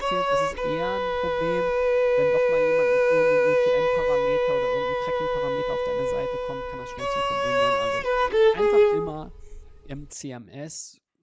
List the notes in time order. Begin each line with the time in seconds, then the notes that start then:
0.00 C#5
0.56 B4
6.98 C#5
8.04 B4
8.32 A4
8.56 G#4